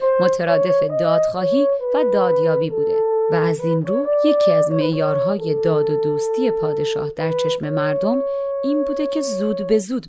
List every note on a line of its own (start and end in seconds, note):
0.00 0.43 C5
0.45 0.89 C#5
0.89 1.33 D#5
1.36 1.79 C#5
1.79 2.69 B4
2.69 3.58 A4
3.58 3.81 B4
3.84 4.04 C#5
4.04 4.70 D5
4.70 4.81 C#5
4.81 4.92 B4
4.92 5.37 C#5
5.38 7.16 A4
7.16 7.61 B4
7.62 9.85 C#5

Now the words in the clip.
مترادف دادخواهی و دادیابی بوده و از این رو یکی از معیارهای داد و دوستی پادشاه در چشم مردم این بوده که زود به زود